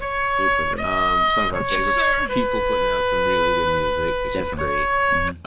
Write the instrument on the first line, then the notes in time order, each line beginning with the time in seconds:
oboe
0.00 C#5
0.77 D#5
1.53 C#5
2.29 B4
4.57 C#5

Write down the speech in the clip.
Super great. Um, some of our favorite Yes, people putting out some really good music, which Definitely. is great.